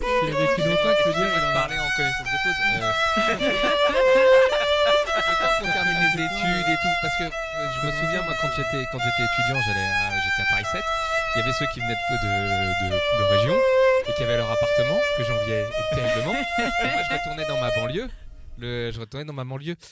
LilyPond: \new Staff \with { instrumentName = "violin" } { \time 4/4 \tempo 4 = 107 b'8 cis''8 d''4 e''4 fis''4 | g''4 e''4 d''4 c''4 | d''4 e''4 g''4 f''4~ | f''4 e''2. |
f''4 gis''4 g''4 e''4~ | e''4 f''2 d''4 | c''4 d''2. | dis''4 f''2 dis''4 | }